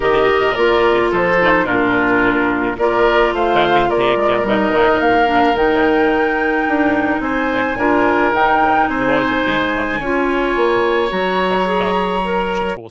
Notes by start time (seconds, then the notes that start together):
0.00 D#3 G4 A#4 D#5
0.55 A#3 F4 D5
1.10 F3 A4 C5
1.40 D#4
1.65 A#2 D4 F4 A#4
2.77 A#3 F4 A#4 D5
3.32 A3 C5 F5
3.89 A#3 A#4 D5
4.16 G#3
4.43 G3 D#4 D#5
4.72 D#3
5.00 A#3 F5
5.25 D4
5.53 D#3 D#4 G5
6.68 D4
7.19 C4 C5 G#5
7.77 D4 F4 A#4
8.32 D#4 G5
8.87 C4 C5 G#5
9.46 G#3
9.99 C#4 F4 C#5
10.56 A#3
11.08 F#3 F#4 A#5
11.64 G#4
12.24 A#4